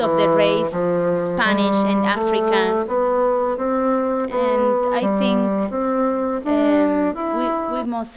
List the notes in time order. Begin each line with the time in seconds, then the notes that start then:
0.00 E3
0.71 F3
1.44 G3
2.14 A3
2.87 B3
3.57 C4
4.30 B3
5.00 G3
5.69 C4
6.44 D4
7.14 E4